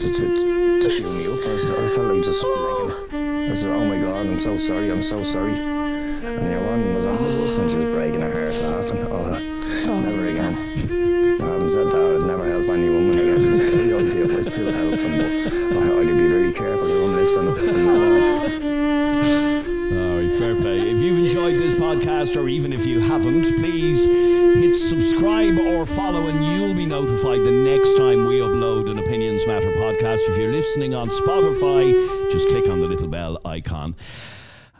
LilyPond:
\new Staff \with { instrumentName = "viola" } { \time 4/4 \tempo 4 = 58 f'4 g'2 d'4 | dis'4 d'4 ais2~ | ais4 dis'4. f'8 g'4 | f'2 dis'4 f'4 |
g'4 f'8. dis'16 d'4 f'4~ | f'2 e'4 f'4 | e'4 d'4 g'2 | a'2 g'8 fis'8 g'4 | }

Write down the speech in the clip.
to, to, to chew me up. I, was, I felt like just legging. I said, oh my God, I'm so sorry, I'm so sorry. And the one was on the bus and she was breaking her heart laughing. Oh, Oh, never again. Now, having said that, I would never help any woman again. the idea I still help them, but I, I'd be very careful who I'm lifting up from now on. Oh. All right, fair play. if you've enjoyed this podcast, or even if you haven't, please hit subscribe or follow, and you'll be notified the next time we upload an Opinions Matter podcast. If you're listening on Spotify, just click on the little bell icon.